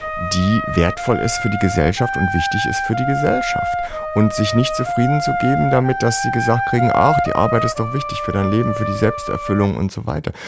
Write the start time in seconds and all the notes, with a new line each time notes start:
0.00 D#5
0.95 F5
1.96 G5
2.92 F5
3.89 D#5
4.84 F5
5.82 G5
6.77 F5
7.24 D#5
7.74 D5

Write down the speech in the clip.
die wertvoll ist für die Gesellschaft und wichtig ist für die Gesellschaft. Und sich nicht zufrieden zu geben damit, dass sie gesagt kriegen, ach, die Arbeit ist doch wichtig für dein Leben, für die Selbsterfüllung und so weiter.